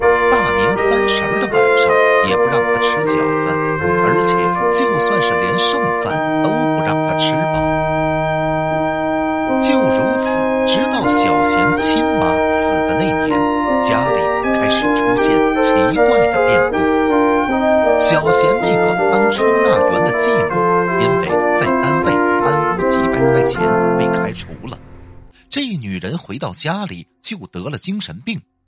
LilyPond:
<<
  \new Staff \with { instrumentName = "trumpet" } { \time 4/4 \tempo 4 = 79 d''4 dis''4 f''8 dis''8 d''4 | c''2 d''2 | g''1~ | g''4. gis''4 f''4 g''8~ |
g''4. ais''4. gis''4 | g''4 f''4 g''2 | f''4. dis''8 d''4 c''4 | d''8 c''8 ais'8 a'8 g'4 f'4 | }
  \new Staff \with { instrumentName = "horn" } { \time 4/4 ais'2 c''4 ais'4~ | ais'4 a'4 ais'2~ | ais'1~ | ais'8 c''2 ais'4.~ |
ais'2 d''4 dis''8 ais'8~ | ais'8 c''8 d''8 c''8 ais'4 dis''8 d''8 | c''8 a'8 ais'8 c''8. f'16 ais'8 a'8 g'8 | f'2 e'4 c'4 | }
  \new Staff \with { instrumentName = "trombone" } { \time 4/4 f'4 g'4 f'2 | g'4 f'2. | dis'1~ | dis'2~ dis'8 f'4 dis'8~ |
dis'4. f'4 g'4 f'8 | g'8 a'8 ais'8 gis'8 g'8 f'8 dis'4 | f'8 dis'8 d'8 c'8 d'8 e'8 f'8 e'8 | d'8 e'8 f'4 c'8 ais8 a4 | }
  \new Staff \with { instrumentName = "tuba" } { \time 4/4 ais4 g4 a4 ais4 | dis4 f4 ais2 | dis2.~ dis8 dis'8~ | dis'8 c'2 d'4 dis'8~ |
dis'4. d'8 c'8 ais8 c'8 d'8 | dis'4 ais4 dis'8 d'8 c'8 ais8 | a8 f8 g8 a8 ais4 f4 | ais8 c'8 d'8 ais8 c'8 c8 f4 | }
>>